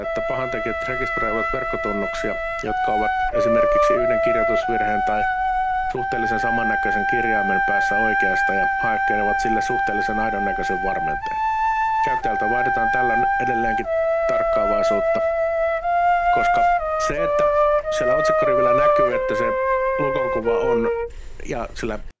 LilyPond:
\new Staff \with { instrumentName = "flute" } { \time 4/4 \tempo 4 = 91 e''1 | fis''4 d''4 e''4 fis''4~ | fis''4 g''2.~ | g''1~ |
g''4 a''4. g''4.~ | g''4 e''2. | f''4. dis''8 d''4 dis''4 | d''4 c''2 ais'4 | }